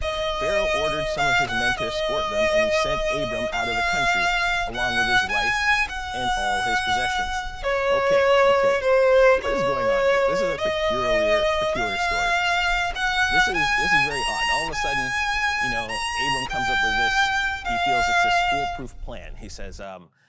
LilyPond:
\new Staff \with { instrumentName = "violin" } { \time 4/4 \tempo 4 = 102 dis''2 f''8 fis''8 dis''4~ | dis''2 f''2 | fis''4 gis''4 fis''2~ | fis''4 cis''2 c''4 |
cis''2 dis''2 | f''2 fis''4 gis''4 | ais''4 gis''2 ais''4 | g''2 f''2 | }